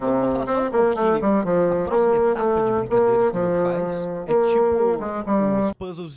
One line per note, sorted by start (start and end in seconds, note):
0.00 0.46 C3
0.46 0.70 C4
0.72 0.95 A#3
0.95 1.19 A3
1.21 1.44 G3
1.44 1.89 F3
1.89 2.36 A#3
2.36 2.83 A3
2.89 3.32 A#3
3.32 4.27 F3
4.27 4.98 A#3
4.99 5.23 G#3
5.26 5.73 G3